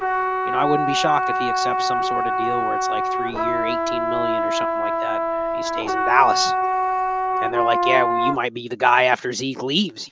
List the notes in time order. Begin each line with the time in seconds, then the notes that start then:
0.00 F#4
3.35 E4
5.87 F#4
7.53 F4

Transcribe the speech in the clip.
you know, I wouldn't be shocked if he accepts some sort of deal where it's like three year, 18 million or something like that. He stays in Dallas and they're like, yeah, well, you might be the guy after Zeke leaves.